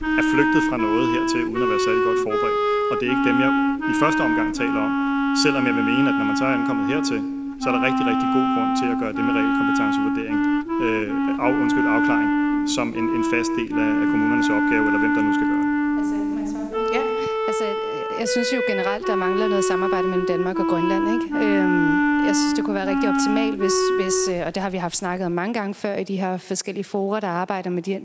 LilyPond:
\new Staff \with { instrumentName = "clarinet" } { \time 4/4 \tempo 4 = 79 dis'4 e'4 fis'4 gis'4 | cis'4 dis'4 cis'2~ | cis'2 c'2 | cis'4. d'8 e'8 cis'8 d'4~ |
d'4 e'4 d'2~ | d'2 a'2 | b'4 fis'2 e'4 | d'2 cis'4 fis'4 | }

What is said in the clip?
er flygtet fra noget hertil, uden at være særlig godt forberedt. Og det er ikke dem, jeg i første omgang taler om, selvom jeg vil mene, at når man så er ankommet hertil, så er der rigtig, rigtig god grund til at gøre det med regelkompetencevurdering, øh, af, undskyld, afklaring, som en, en fast del af, af kommunernes opgave, eller hvem der nu skal gøre det. Altså, må jeg svare på det? Ja. Altså, jeg synes jo generelt, der mangler noget samarbejde mellem Danmark og Grønland. Ikke? Øhm, jeg synes, det kunne være rigtig optimalt, hvis, hvis, øh, og det har vi haft snakket om mange gange før i de her forskellige forer, der arbejder med de,